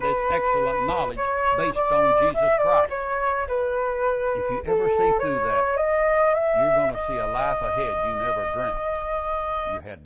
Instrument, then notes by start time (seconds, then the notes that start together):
flute
0.00 B4
1.16 C#5
1.75 D5
2.34 E5
2.58 D5
2.89 C#5
3.47 B4
4.66 A4
5.19 C#5
5.76 D#5
6.34 E5
6.92 D#5